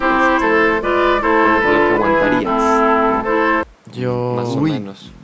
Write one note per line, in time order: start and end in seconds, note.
0.00 0.39 C4
0.00 0.80 E4
0.00 0.40 G4
0.00 0.82 C5
0.40 0.81 A3
0.40 0.80 A4
0.81 1.22 G#3
0.81 1.20 F4
0.81 1.21 B4
0.81 1.22 D5
1.20 1.62 A3
1.20 1.61 E4
1.20 2.00 A4
1.20 1.60 C5
1.60 2.02 D3
1.60 2.01 F4
1.60 2.41 B4
2.00 2.43 E3
2.00 2.21 E4
2.00 2.41 G#4
2.21 2.41 D4
2.42 3.63 A3
2.42 3.23 C4
2.42 3.23 E4
2.42 3.24 A4
3.23 3.63 E4
3.23 3.63 A4
3.23 3.63 C5